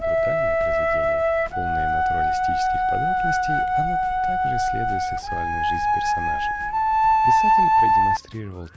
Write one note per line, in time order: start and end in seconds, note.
0.00 1.48 E5
1.50 5.21 F#5
5.22 6.70 G#5
6.70 8.17 A5